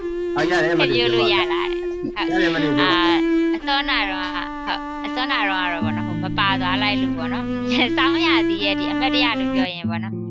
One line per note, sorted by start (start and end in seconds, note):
0.00 2.14 F4
2.19 2.55 E4
2.55 2.87 D4
2.87 3.58 E4
3.61 6.46 D4
6.46 7.17 C4
7.18 7.87 B3
7.87 8.58 E4
8.60 9.31 D4
9.31 9.65 C4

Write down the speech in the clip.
အာရတယ်မဖြတ်တည်ပြပြောလို့ရပါလားတဲ့ရတယ်မတည်ပြောအာပါအစောနာတော့ဟုတ်အစောနာတော့ကတော့ဗောနော်ဟိုမပါသွားလိုက်လို့ဗောနော်စောင်းရသည်ရဲ့ဒီအမှတ်တရလို့ပြောရင်ဗောနော်